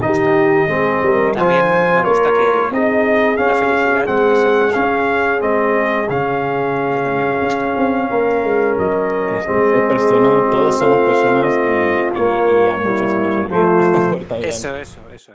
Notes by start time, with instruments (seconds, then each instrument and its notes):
0.00 tuba D#3, trombone D#4, horn G4, trumpet D#5
0.67 tuba G#3, trombone C4, horn G#4
1.02 tuba G3, horn A#4
1.36 tuba F3, trombone F4, horn C5, trumpet G#5
2.03 tuba A#3, horn A#4, trumpet C#5
2.70 tuba C4, trombone D#4, horn G#4, trumpet D#5
3.37 trombone C#4, tuba C#4, trumpet F5
4.04 tuba G#3, trombone C4, trumpet F#5
4.73 trombone C#4, tuba C#4, trumpet F5
5.39 tuba G#3, trombone C4, trumpet D#5
6.09 tuba C#3, trombone C#4, trumpet F5
7.41 tuba C#4
7.76 tuba C4
8.09 tuba A#3, horn A#4
8.43 tuba G#3
8.77 tuba F#3, trumpet D#5
9.45 tuba G#3, trombone C4, horn G#4
10.47 horn F#4
10.78 tuba A3, horn F4, trumpet F5
11.42 trumpet D#5
12.14 trombone A#3, tuba A#3, trumpet C#5
12.81 trombone G3, horn E4
13.47 tuba F3, trombone A3, horn F4, trumpet C5